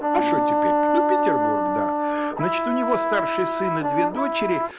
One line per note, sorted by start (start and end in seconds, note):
0.00 2.35 D4
2.38 3.82 E4
3.82 4.11 D4
4.14 4.71 E4